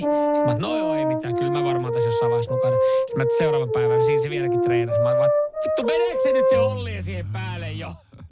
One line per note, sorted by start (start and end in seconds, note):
0.01 0.62 D4
0.63 1.23 D#4
1.23 1.85 F4
1.85 2.46 A#4
2.47 3.08 C5
3.09 3.67 A#4
3.67 4.28 A4
4.29 4.88 F4
4.88 5.49 D5
5.53 5.82 D#5
5.82 6.11 A#4
6.11 6.73 C5